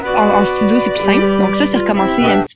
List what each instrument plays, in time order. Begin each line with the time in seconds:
0.00 double bass B3, clarinet F#4, flute B4, violin D5
1.01 double bass G3, clarinet G4
1.71 clarinet F4
1.94 double bass C4, clarinet E4, flute G4, violin E5
2.18 double bass B3, clarinet D4